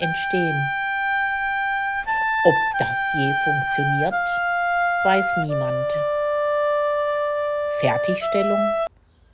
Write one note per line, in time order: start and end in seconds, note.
0.00 2.05 G5
2.05 2.72 A5
2.72 4.09 G5
4.09 5.46 F5
5.48 8.20 D5
8.20 8.87 E5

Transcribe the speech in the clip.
entstehen. Ob das je funktioniert, weiß niemand. Fertigstellung?